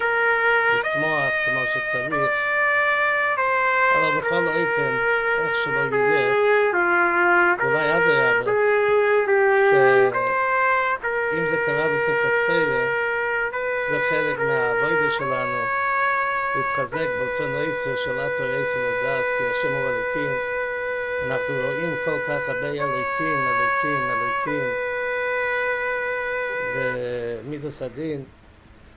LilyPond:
\new Staff \with { instrumentName = "trumpet" } { \time 4/4 \tempo 4 = 71 ais'4 dis''4. d''4. | c''4 ais'2 gis'4 | f'4 ais'4 gis'4 g'4 | c''4 ais'2. |
b'4 ais'4 cis''2 | b'1~ | b'2. cis''4~ | cis''4 b'2. | }